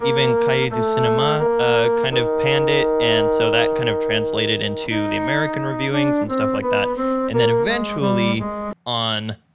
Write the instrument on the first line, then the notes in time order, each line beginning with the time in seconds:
bassoon
0.00 A#3
0.70 A3
1.38 A#3
2.10 D#3
4.89 D#4
5.91 D4
6.28 C4
6.61 B3
6.96 C4
7.33 A#3
7.66 G#3
7.99 G3
8.39 G#3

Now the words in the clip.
Even Cahiers du Cinema uh, kind of panned it. And so that kind of translated into the American reviewings and stuff like that. And then eventually, on